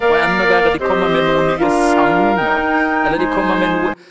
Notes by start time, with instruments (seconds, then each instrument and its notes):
0.00 bassoon A#3, clarinet A#4, oboe D5, flute F5
0.78 bassoon C4, clarinet G4, oboe C5, flute D#5
1.57 bassoon D4, clarinet F4, oboe A#4, flute F5
2.35 bassoon D#4, clarinet D#4, flute G5
3.16 bassoon G#3, oboe C5, flute G#5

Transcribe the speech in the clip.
Og enda verre, de kommer med noen nye sanger. Eller de kommer med noe